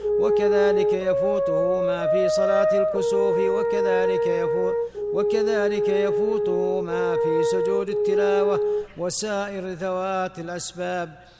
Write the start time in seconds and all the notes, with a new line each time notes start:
0.00 G#4
1.00 C#5
1.98 D#5
2.94 A#4
4.94 G#4
6.88 A#4
7.86 G#4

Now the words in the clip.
وكذلك يفوته ما في صلاة الكسوف وكذلك يفوت وكذلك يفوته ما في سجود التلاوة وسائر ذوات الأسباب.